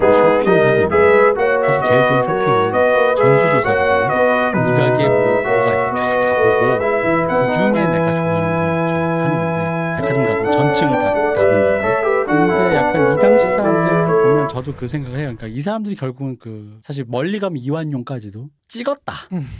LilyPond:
<<
  \new Staff \with { instrumentName = "trumpet" } { \time 4/4 \tempo 4 = 132 gis'4 dis''4 e''4 fis''8 e''8 | dis''4 cis''4 dis''4 e''4 | fis''4 dis''4 b'4 e''4~ | e''4 dis''2 e''4 |
fis''4 gis''2.~ | gis''2 e''4 fis''4 | g''8 fis''8 e''2 fis''4~ | fis''4 e''4 d''4 cis''4 | }
  \new Staff \with { instrumentName = "horn" } { \time 4/4 dis'4 ais'4 b'4 cis''4 | b'4 ais'4 b'2 | cis''4 b'4 fis'4 b'4 | cis''4 b'2.~ |
b'1~ | b'2 a'2 | d''2 cis''8 b'8 a'4 | b'2 a'8 gis'8 a'4 | }
  \new Staff \with { instrumentName = "trombone" } { \time 4/4 b4 dis'4 gis'4 fis'4~ | fis'2. gis'4 | fis'2 dis'2 | fis'2. e'4~ |
e'8 dis'8 e'2.~ | e'2. d'4~ | d'4 b'4 a'8 g'8 fis'8 e'8 | d'8 cis'8 b4 e'2 | }
  \new Staff \with { instrumentName = "tuba" } { \time 4/4 gis4 g4 gis4 ais4 | b4 fis4 b8 ais8 gis4 | ais4 b4 b,4 gis4 | ais4 b4 a4 gis8 e8 |
b4 e2.~ | e2 cis'4 d'8 cis'8 | b8 a8 g4 a4 d'8 cis'8 | b8 a8 gis8 fis8 e4 a4 | }
>>